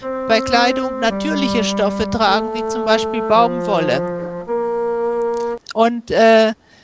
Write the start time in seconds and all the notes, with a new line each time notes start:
0.01 C4
1.08 G3
2.25 A3
3.34 F3
4.46 A#3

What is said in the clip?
bei Kleidung natürliche Stoffe tragen, wie zum Beispiel Baumwolle. Und äh,